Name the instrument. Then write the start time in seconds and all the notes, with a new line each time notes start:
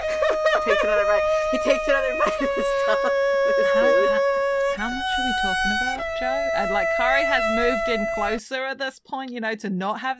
violin
0.00 D#5
2.38 C#5
4.77 F#5
5.98 E5